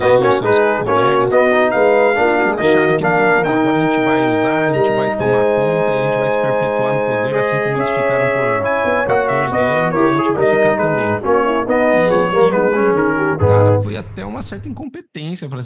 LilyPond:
<<
  \new Staff \with { instrumentName = "trumpet" } { \time 4/4 \tempo 4 = 139 dis''8 cis''8 b'4 cis''4 dis''4 | f''2 dis''4 f''4 | g''2. ais''4 | gis''1~ |
gis''4 dis''4 e''2 | gis''4 fis''8 e''8 dis''4 cis''4 | dis''4 b'4 cis''4 dis''4 | cis''4 b'4 ais'4 gis'4 | }
  \new Staff \with { instrumentName = "horn" } { \time 4/4 fis'4 gis'4 fis'2 | b'4 f'8 fis'16 gis'16 fis'4 ais'4~ | ais'1 | c''1~ |
c''2 cis''2~ | cis''2 b'4 ais'8 gis'8 | ais'4 gis'4 fis'8 e'8 dis'4 | gis'8 ais'8 dis'8 gis'4 g'8 dis'4 | }
  \new Staff \with { instrumentName = "trombone" } { \time 4/4 b8 cis'8 dis'4 cis'4 b8 dis'8~ | dis'4 d'4 ais4 d'4 | dis'1~ | dis'1~ |
dis'4 gis'2. | e'4 fis'2 g'8 gis'8 | dis'2 cis'4 b4~ | b8 ais8 b8 cis'4. b4 | }
  \new Staff \with { instrumentName = "tuba" } { \time 4/4 b8 ais8 gis4 ais4 b4 | gis4 ais4 dis4 ais4 | dis'2. g4 | gis1~ |
gis2 cis'2~ | cis'8 b8 ais4 b4 e'4 | g4 gis4 ais4 b4 | f8 g8 gis4 dis4 gis,4 | }
>>